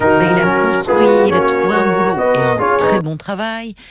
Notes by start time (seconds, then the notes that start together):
0.00 D#3 D#4 F#4 A#4
0.23 F3
0.42 F#3 C#4
0.87 G#3 B3 F4 G#4
1.06 F#4
1.28 A#3 C#4 F#4 C#5
1.70 F#3 F#4 A#4
2.17 B3 B4 D#5
2.36 A#4
2.57 C#4 F4 G#4 C#5
2.80 B3 D#4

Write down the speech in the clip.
ben, il a construit, il a trouvé un boulot et un très bon travail.